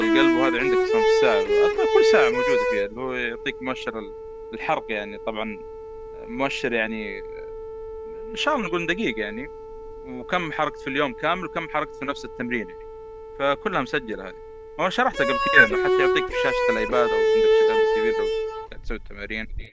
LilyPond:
\new Staff \with { instrumentName = "violin" } { \time 4/4 \tempo 4 = 103 e'4 fis'8 a'4 gis'8 a'4 | b'4 a'2.~ | a'1~ | a'1~ |
a'1~ | a'1~ | a'2 cis''4 fis'4 | b'4 a'2. | }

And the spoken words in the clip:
القلب وهذا عندك أصلا في الساعة. كل ساعة موجودة فيها اللي هو يعطيك مؤشر ال- الحرق يعني طبعا مؤشر يعني إن شاء الله نقول دقيق يعني. وكم حركت في اليوم كامل وكم حركت في نفس التمرين يعني. فكلها مسجلة هذه. وأنا شرحتها قبل كذا إنه حتى يعطيك في شاشة ال iPad أو عندك Apple TV لو تسوي التمارين